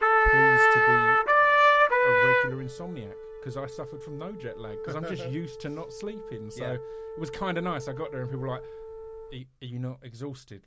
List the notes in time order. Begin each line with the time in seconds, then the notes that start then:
0.01 A4
1.26 D5
1.90 B4
2.49 A4